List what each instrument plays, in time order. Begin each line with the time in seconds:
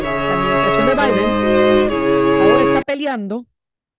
0.00 cello C#3, viola G#4, violin C#5 E5
0.96 cello G#2, violin C5 D#5
1.41 viola F#4
1.88 cello C#3, viola E4, violin G#4 C#5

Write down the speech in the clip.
la administración de Biden ahora está peleando